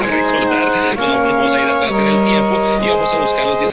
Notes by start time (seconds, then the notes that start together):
0.00 G#3 D#4 C5 G#5
0.47 F#5
0.94 A#3 C#4 C#5 F5
1.87 G3 A#4 D#5
2.80 G#3 G#4 C5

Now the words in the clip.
a recordar, nos vamos a ir atrás en el tiempo y vamos a buscar los 10